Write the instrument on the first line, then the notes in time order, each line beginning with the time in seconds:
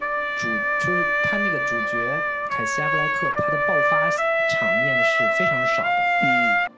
trumpet
0.00 D5
2.49 C#5
3.35 D5
4.17 E5
5.83 F5